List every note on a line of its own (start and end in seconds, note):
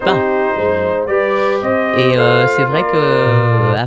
0.00 0.53 C4
0.00 1.08 D#4
0.00 0.55 G4
0.00 1.05 C5
0.55 1.08 G#3
0.55 1.09 C5
1.06 1.62 G3
1.06 2.16 G4
1.06 1.62 B4
1.06 1.60 D5
1.61 2.15 C4
1.61 2.68 C5
1.61 2.16 D#5
2.15 2.69 A3
2.15 3.77 F4
2.15 2.71 F5
2.68 3.23 A#3
2.68 3.49 A#4
2.68 3.77 D5
3.23 3.77 A#2
3.51 3.77 A4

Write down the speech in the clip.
pas. Et euh, c'est vrai que euh, à